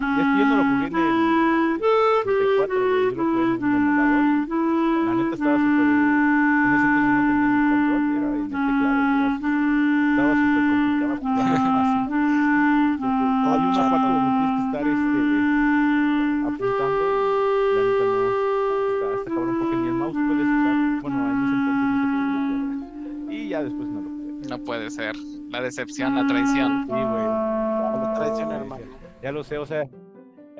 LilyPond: \new Staff \with { instrumentName = "clarinet" } { \time 4/4 \tempo 4 = 67 cis'4 e'4 a'8 g'8 fis'8 e'8 | d'4 e'4 d'2~ | d'4. cis'4 d'4.~ | d'8 c'4 d'4 c'4.~ |
c'8 d'2 g'4.~ | g'4. e'4 d'4 cis'8~ | cis'4. d'2~ d'8~ | d'4 cis'4 a2 | }